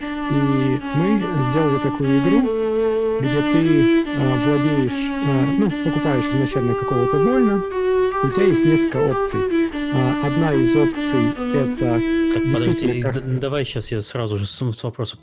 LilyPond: \new Staff \with { instrumentName = "viola" } { \time 4/4 \tempo 4 = 148 d'2 cis'4 d'4~ | d'4 cis'4 a2 | d'4 e'4 d'2 | cis'2 d'2 |
g'2. fis'4 | g'8 fis'8 e'4 a'8 g'8 fis'8 e'8 | d'2 e'4 d'4 | b4 e'2. | }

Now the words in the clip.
И мы сделали такую игру, где ты э, владеешь, э, ну, покупаешь изначально какого-то воина, у тебя есть несколько опций. Э, одна из опций это так, подожди, как... давай сейчас я сразу же с, с вопросом.